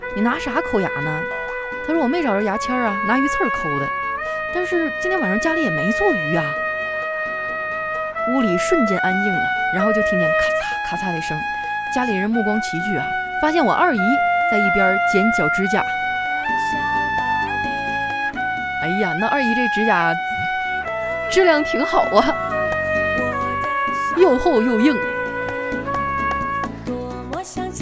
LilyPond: \new Staff \with { instrumentName = "trumpet" } { \time 4/4 \tempo 4 = 72 b'2. cis''4~ | cis''4 dis''2.~ | dis''4.~ dis''16 e''4 fis''4 dis''16~ | dis''8. gis''2 fis''4~ fis''16~ |
fis''8. f''2 fis''4 a''16~ | a''4 gis''4 fis''4 gis''4 | fis''4 e''2 dis''4 | cis''4 b'2 cis''4 | }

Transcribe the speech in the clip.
你拿啥抠牙呢？他说：我没找着牙签啊，拿鱼刺抠的。但是今天晚上家里也没做鱼啊。屋里瞬间安静了，然后就听见咔嚓咔嚓的声。家里人目光齐聚啊，发现我二姨在一边剪脚指甲。”哎呀，那二姨这指甲质量挺好啊，又厚又硬。